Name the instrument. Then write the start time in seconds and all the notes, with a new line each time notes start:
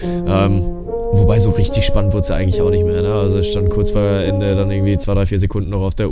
tuba
0.01 F3
0.87 A#3
1.67 C#4
2.50 G#3
4.23 C#4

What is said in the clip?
Ähm, wobei so richtig spannend wurde es ja eigentlich auch nicht mehr. Ne? Also es stand kurz vor Ende dann irgendwie 2, 3, 4 Sekunden noch auf der